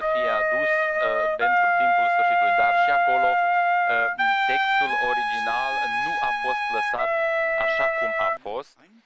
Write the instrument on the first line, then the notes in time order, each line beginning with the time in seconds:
trumpet
0.00 D#5
1.39 F5
4.18 G5
4.87 G#5
6.97 E5